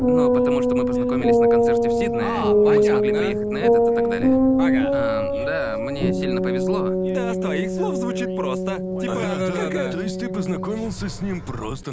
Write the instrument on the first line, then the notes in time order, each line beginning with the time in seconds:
tuba
0.00 B3
1.23 A#3
2.40 G#3
3.61 A#3
4.22 C4
4.79 C#4
6.00 F#3